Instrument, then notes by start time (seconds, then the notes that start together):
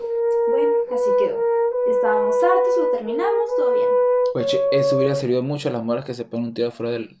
horn
0.00 A#4
0.87 B4
1.30 A#4
1.72 B4
3.04 A#4
3.47 B4
4.37 C#5